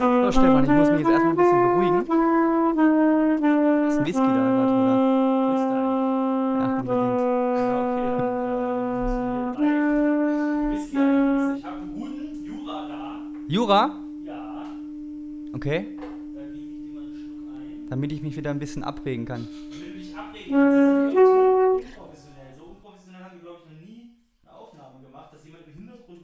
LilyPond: \new Staff \with { instrumentName = "saxophone" } { \time 4/4 \tempo 4 = 88 b8 c'8 d'8 e'8 f'4 e'4 | dis'4 d'4 c'2~ | c'2 b2~ | b2 d'2 |
cis'4 d'2.~ | d'1~ | d'1~ | d'2 cis'4 fis'4 | }